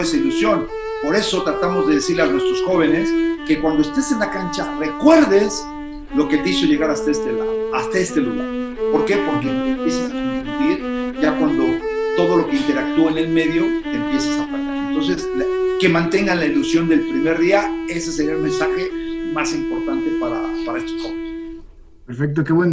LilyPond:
\new Staff \with { instrumentName = "viola" } { \time 4/4 \tempo 4 = 89 e'4 a'4 g'4 fis'4 | e'4 d'2.~ | d'4 cis'4 a2 | b4 a8 d'8 c'8 b8 c'8 d'8 |
b8 c'8 e'8 a'4 d'4 e'8~ | e'8 d'4 cis'4 fis'4 e'8~ | e'2. fis'4 | e'1 | }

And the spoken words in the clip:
esa ilusión. Por eso tratamos de decirle a nuestros jóvenes que cuando estés en la cancha recuerdes lo que te hizo llegar hasta este lado, hasta este lugar. ¿Por qué? Porque te empiezas a confundir ya cuando todo lo que interactúa en el medio te empiezas a perder. Entonces, que mantengan la ilusión del primer día. Ese sería el mensaje más importante para, para estos jóvenes. Perfecto, qué buen